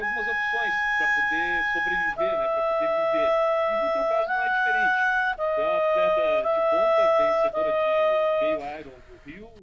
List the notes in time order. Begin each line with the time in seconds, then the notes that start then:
0.00 G#5
2.15 E5
4.27 F#5
5.37 D#5
6.43 E5
7.52 D#5